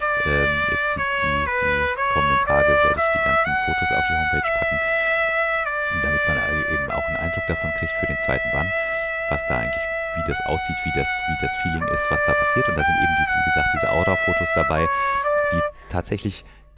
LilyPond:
\new Staff \with { instrumentName = "trumpet" } { \time 4/4 \tempo 4 = 122 d''2 cis''4 b'4 | cis''4 d''4 e''4 fis''4~ | fis''4 e''2~ e''8 d''8~ | d''2 e''2~ |
e''1~ | e''4 fis''2. | d''2 g''4 fis''4 | e''2 cis''4 d''4 | }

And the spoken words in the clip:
Ähm, jetzt die, die, die kommenden Tage werde ich die ganzen Fotos auf die Homepage packen, damit man also eben auch einen Eindruck davon kriegt für den zweiten Run, was da eigentlich wie das aussieht, wie das, wie das Feeling ist, was da passiert. Und da sind eben diese, wie gesagt, diese Aura-Fotos dabei, die tatsächlich